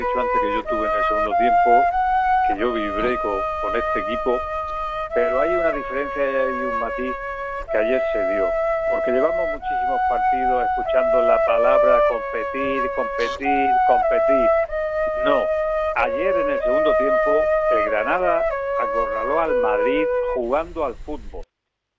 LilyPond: \new Staff \with { instrumentName = "flute" } { \time 4/4 \tempo 4 = 94 b'4 dis''4 f''4 fis''4 | dis''1 | e''4 cis''2. | e''2. fis''4~ |
fis''4 e''4 d''4 cis''4~ | cis''4 fis''4 e''4 dis''4~ | dis''4 cis''4 dis''2 | cis''8 dis''16 e''16 cis''4. b'4. | }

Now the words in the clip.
dicho antes, que yo tuve en el segundo tiempo, que yo vibré con, este equipo, pero hay una diferencia y hay un matiz que ayer se dio, porque llevamos muchísimos partidos escuchando la palabra competir, competir, competir. No, ayer en el segundo tiempo el Granada acorraló al Madrid jugando al fútbol,